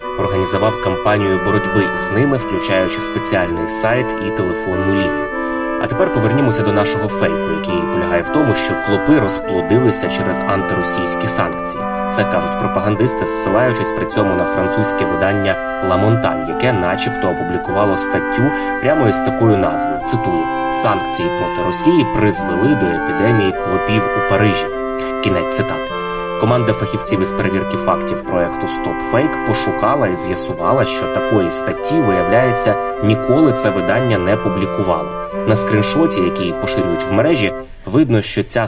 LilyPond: <<
  \new Staff \with { instrumentName = "flute" } { \time 4/4 \tempo 4 = 51 d''2. cis''4 | d''2. e''4~ | e''4 d''2 c''4 | d''4 e''4 fis''4 g''4 |
e''8 f''8 g''4 a''4 g''4 | f''4 e''4 d''2 | c''2 e''4 f''4 | e''4 d''2 e''4 | }
  \new Staff \with { instrumentName = "oboe" } { \time 4/4 b'4 a'4 b'4 a'4~ | a'4 g'8 a'8 b'8 a'8 g'4 | a'2 b'4 a'4 | g'2 a'4 g'4~ |
g'4 c''2 b'8 cis''8 | d''4 c''2 b'4 | g'2 c''4 d''4 | c''2 b'4 c''4 | }
  \new Staff \with { instrumentName = "clarinet" } { \time 4/4 fis'2 e'2 | fis'8 e'8 d'4 g'8 f'8 e'8 d'8 | c'2 b4 e'4 | d'4 c'2 d'4 |
c'8 d'8 e'4 f'8 e'8 d'4 | g'2 a'4 g'8 f'8 | e'2 g'2~ | g'4 a'4 g'2 | }
  \new Staff \with { instrumentName = "bassoon" } { \time 4/4 b4 fis4 gis4 a4 | d'8 c'8 b8 a8 g4 c'8 b8 | a8 g8 f4 g4 a4 | b4 c'4 a4 b4 |
c'4 c4 f4 g8 a8 | b4 c'4 f4 g4 | c2 c'4 b4 | c'4 f4 g4 c4 | }
>>